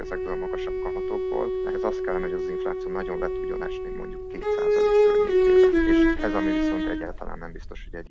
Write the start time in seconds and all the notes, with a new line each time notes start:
0.00 F#4
4.42 G#4
5.28 F#4
5.72 E4
6.18 D#4